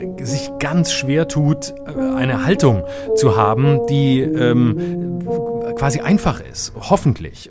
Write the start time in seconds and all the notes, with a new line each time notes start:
0.00 F#3
0.27 C#4
1.95 C4
2.54 C#4
3.06 A3
3.62 A#3
4.21 D#3
4.75 F3
5.26 A#3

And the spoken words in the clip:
sich ganz schwer tut, äh, eine Haltung zu haben, die ähm, quasi einfach ist, hoffentlich.